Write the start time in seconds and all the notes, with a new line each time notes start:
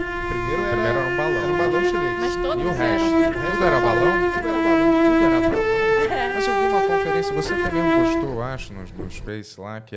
0.00 F4
2.76 E4
3.33 F4
4.42 E4
5.53 A4
6.08 G4
7.48 F4
7.70 E4